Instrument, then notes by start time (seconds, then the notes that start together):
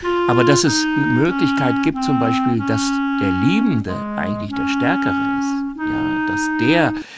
clarinet
0.02 F4
0.64 D#4
1.26 C#4
1.92 C4
2.56 C#4
3.84 G#3
4.49 C#4
5.74 D#4